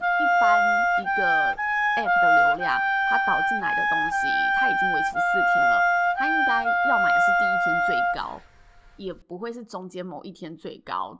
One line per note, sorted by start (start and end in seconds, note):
0.00 1.03 F5
1.03 1.54 G5
1.56 2.04 G#5
2.04 2.55 F5
2.58 3.60 G5
3.60 4.10 G#5
4.10 5.13 G5
5.13 6.15 F5
6.15 6.63 G5
6.63 8.17 F5